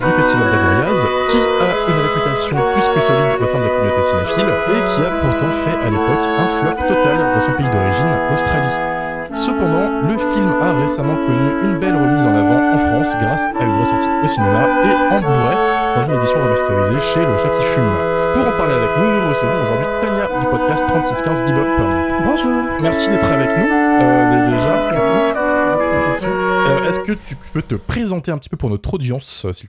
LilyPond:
<<
  \new Staff \with { instrumentName = "flute" } { \time 4/4 \tempo 4 = 71 b'8 cis''8 dis''4 e''4 fis''8 e''8 | dis''4 e''2 fis''4~ | fis''4 e''2.~ | e''2 fis''4. g''8 |
a''4 g''4 fis''4 dis''4 | e''1 | fis''4 gis''2 e''4 | fis''4 e''4 d''4 cis''4 | }
  \new Staff \with { instrumentName = "oboe" } { \time 4/4 fis'4 b'2 cis''4 | b'2. cis''4 | b'8 fis'8 gis'2 a'4~ | a'1~ |
a'4 b'4 cis''4 b'4~ | b'1~ | b'2. a'4~ | a'4 b'8 cis''8 fis'8 gis'8 ais'4 | }
  \new Staff \with { instrumentName = "clarinet" } { \time 4/4 dis'8 e'8 fis'4 gis'4 fis'4~ | fis'4 gis'4 e'2 | dis'4 b2 cis'4 | d'4 e'4 d'2 |
e'4 d'4 a'4 fis'4 | gis'1 | dis'4 e'2. | d'4. cis'8 d'8 e'8 fis'4 | }
  \new Staff \with { instrumentName = "bassoon" } { \time 4/4 b,4 b8 ais8 gis4 ais4 | b4 e8 fis8 gis4 a4 | b4 e2 a4 | b4 cis'4 d'2 |
cis'4 b4 a4 b4 | e2. gis4 | b4 e'2 cis'4 | d'4 gis8 ais8 b4 fis4 | }
>>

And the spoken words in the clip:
du Festival d'Avoriaz, qui a une réputation plus que solide au sein de la communauté cinéphile, et qui a pourtant fait à l'époque un flop total dans son pays d'origine, l'Australie. Cependant, le film a récemment connu une belle remise en avant en France grâce à une ressortie au cinéma et en Blu-ray dans une édition remasterisée chez Le Chat qui fume. Pour en parler avec nous, nous recevons aujourd'hui Tania du podcast 3615 Bebop. Bonjour. Merci d'être avec nous euh, déjà. Merci à vous pour votre invitation. Euh, Est-ce que tu peux te présenter un petit peu pour notre audience, euh, s'il